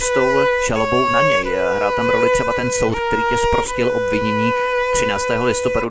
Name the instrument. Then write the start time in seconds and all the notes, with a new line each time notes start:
violin
0.00 B4
0.75 C#5
1.44 B4
2.92 A#4
3.66 B4